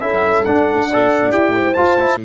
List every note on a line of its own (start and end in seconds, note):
0.00 0.44 C#4
0.00 0.45 E4
0.00 0.89 A4
0.00 0.44 E5
0.45 1.32 D4
0.45 0.90 D4
0.45 1.32 F#5
0.89 1.29 A4
0.89 1.54 D5
1.29 1.76 E4
1.29 1.73 G4
1.29 1.74 G5
1.55 2.17 C5
1.74 1.98 F4
1.74 2.17 F4
1.74 2.17 A5
1.99 2.17 E4